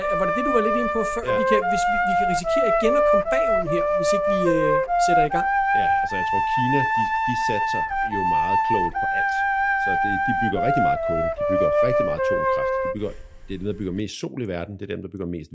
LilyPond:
\new Staff \with { instrumentName = "flute" } { \time 4/4 \tempo 4 = 148 d''2. c''4 | f''2 e''4 d''4 | e''4 d''2 c''4 | f''4 g''2 a''4~ |
a''2.~ a''8 g''8 | a''2 g''2~ | g''2 f''4 e''4 | d''2 c''2 | }